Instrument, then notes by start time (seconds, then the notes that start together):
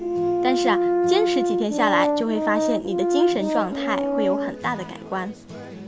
horn
0.00 F4
1.69 D4
2.25 D#4
2.84 F4
3.38 D#4
3.70 C#4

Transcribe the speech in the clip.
但是啊，坚持几天下来，就会发现你的精神状态会有很大的改观。